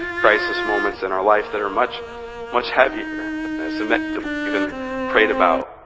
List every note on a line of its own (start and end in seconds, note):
0.00 0.92 F4
0.92 2.80 A#3
2.80 4.21 D#4
4.23 4.70 D4
4.70 5.62 C4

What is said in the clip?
crisis moments in our life that are much, much heavier. As the that we even prayed about